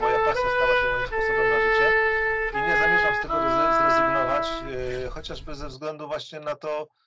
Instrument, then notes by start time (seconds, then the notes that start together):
oboe
0.00 A4
0.35 B4
1.11 A4
2.52 G#4
3.28 E4